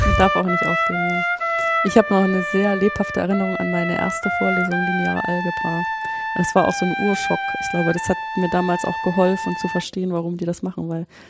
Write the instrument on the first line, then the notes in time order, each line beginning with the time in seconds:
trumpet
0.00 D5
0.46 E5
0.91 F5
1.39 E5
1.86 D5
3.30 E5
4.22 F5
4.70 G5
5.15 A5
6.55 G5
7.96 A5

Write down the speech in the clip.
Man darf auch nicht aufgeben, ja. Ich habe noch eine sehr lebhafte Erinnerung an meine erste Vorlesung lineare Algebra. Und das war auch so ein Urschock. Ich glaube, das hat mir damals auch geholfen zu verstehen, warum die das machen, weil